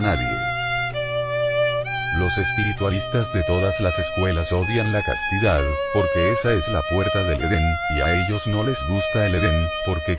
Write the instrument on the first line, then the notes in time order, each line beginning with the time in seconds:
violin
0.00 F5
0.93 D5
1.84 G5
2.77 D#5
4.61 G#5
5.57 C#5
6.44 D#5
7.39 F5
8.30 D#5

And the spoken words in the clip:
nadie. Los espiritualistas de todas las escuelas odian la castidad, porque esa es la puerta del Edén, y a ellos no les gusta el Edén, porque